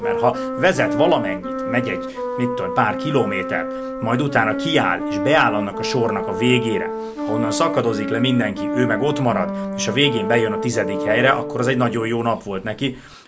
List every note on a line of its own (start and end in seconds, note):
0.00 0.31 A#3
0.31 0.67 C4
0.74 1.41 D4
1.41 2.12 C4
2.14 2.85 B3
2.85 4.25 C4
4.25 4.96 C#4
4.96 5.68 D4
5.71 7.14 A3
7.14 7.81 D4
7.81 8.53 C#4
8.55 9.26 D4
9.28 9.99 G3
10.01 10.70 A3
10.70 12.13 D3